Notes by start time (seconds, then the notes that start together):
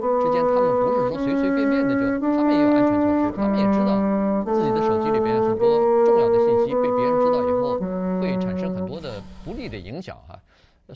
0.00 B3
1.12 C#4
2.20 D4
3.36 G3
4.44 A3
5.58 A#3
6.68 B3
7.79 F#3